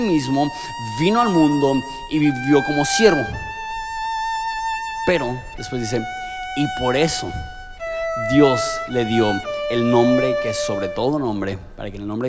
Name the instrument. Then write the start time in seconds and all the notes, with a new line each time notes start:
violin
0.00 A#5
2.23 G5
3.33 A5
5.57 F#5
7.79 E5
8.89 F#5
9.44 D5